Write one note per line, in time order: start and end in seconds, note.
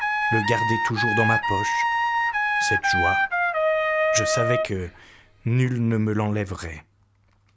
0.00 0.43 G#5
0.43 0.90 A#5
0.95 1.41 G#5
1.42 2.32 A#5
2.32 2.79 G#5
2.82 3.29 G5
3.30 3.53 F5
3.53 4.70 D#5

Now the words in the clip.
le garder toujours dans ma poche. Cette joie, je savais que nul ne me l'enlèverait.